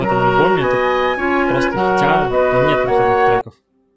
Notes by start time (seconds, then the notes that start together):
0.00 F#3 F#4 A#4 A#5
0.60 B3 D#5 G#5
1.16 C#4 F4 C#5
1.47 B4
1.70 F#3 F#4 A#4 F#5
2.28 B3 B4 D#5
2.86 A#3 C#5 F#5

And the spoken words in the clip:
этом альбоме это просто хитяры. Там нет проходных треков.